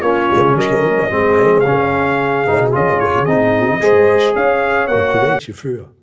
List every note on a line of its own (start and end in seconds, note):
0.00 0.28 A#3
0.00 1.10 C#4
0.00 0.54 F4
0.00 0.55 C#5
0.31 0.55 G#3
0.55 1.09 F#3
0.55 1.10 A#4
0.55 1.60 D#5
1.10 1.64 G#3
1.10 1.64 C4
1.10 3.81 G#4
1.60 2.73 C#3
1.60 2.46 C#4
1.60 2.68 F5
2.46 2.71 D#4
2.71 3.26 C#4
2.71 3.25 F4
2.71 2.99 D#5
2.99 3.25 C#5
3.25 3.80 C4
3.25 3.80 D#4
3.25 4.33 D#5
3.80 4.34 G#3
3.80 4.88 G#4
3.80 4.35 C5
4.35 4.87 C#4
4.35 5.39 C#5
4.35 4.87 F5
4.87 5.39 A#3
4.87 5.39 F#4
4.87 5.39 F#5